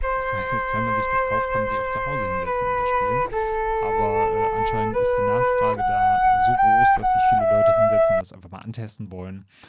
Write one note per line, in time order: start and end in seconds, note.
0.02 2.45 C5
2.45 3.27 B4
3.31 4.93 A4
4.93 5.75 B4
5.76 6.56 F#5
6.56 6.98 G5
7.00 7.39 F#5
7.39 8.21 E5